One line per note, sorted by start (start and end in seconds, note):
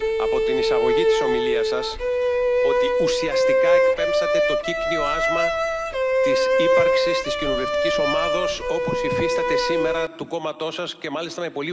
0.00 1.96 A4
1.99 3.30 B4
3.30 3.96 C5
3.97 4.63 D5
4.63 5.92 E5
5.92 7.24 C5
7.24 8.56 D5
8.60 10.07 B4